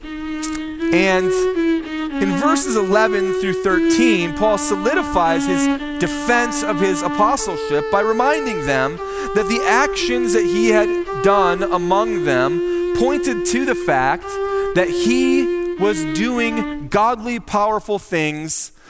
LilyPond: \new Staff \with { instrumentName = "viola" } { \time 4/4 \tempo 4 = 114 dis'4. e'8 fis'4 e'8 dis'8 | cis'4 fis'2 e'4 | d'2 cis'4 d'4~ | d'2 a'2~ |
a'4 g'2 f'4~ | f'4 g'4 f'2~ | f'2. g'4 | f'2 dis'4 d'4 | }